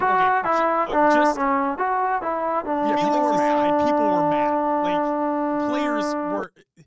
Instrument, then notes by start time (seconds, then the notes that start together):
trombone
0.00 F#4
0.44 E4
0.92 D4
1.35 C#4
1.77 F#4
2.22 E4
2.65 D4